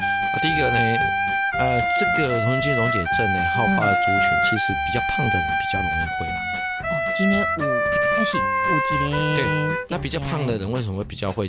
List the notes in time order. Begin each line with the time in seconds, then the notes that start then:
0.00 G5
1.52 F5
2.28 E5
3.04 G5
3.81 F5
4.55 G5
6.06 F#5
6.83 E5
7.59 D5
8.33 C5
9.11 B4